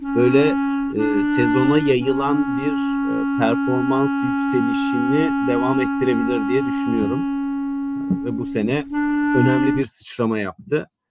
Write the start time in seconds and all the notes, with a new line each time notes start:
0.00 C#4
0.95 D4
1.98 C#4
8.90 D4